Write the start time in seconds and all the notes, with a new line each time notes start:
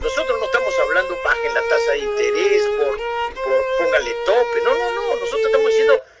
0.02 C5
1.29 A#4
1.99 G#4
2.98 A#4
3.35 C5
4.00 A#4
5.33 A4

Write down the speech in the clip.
Nosotros no estamos hablando bajen la tasa de interés, por, por póngale tope. No, no, no. Nosotros estamos diciendo